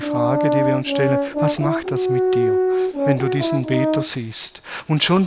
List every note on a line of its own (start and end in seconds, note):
0.00 0.84 D4
0.84 1.30 C#4
1.34 1.57 D4
1.59 1.82 E4
1.84 2.94 F#4
2.94 3.16 C#4
3.19 3.39 F#4
3.39 3.62 E4
3.62 4.08 D#4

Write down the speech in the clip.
Frage, die wir uns stellen, was macht das mit dir, wenn du diesen Beter siehst? Und schon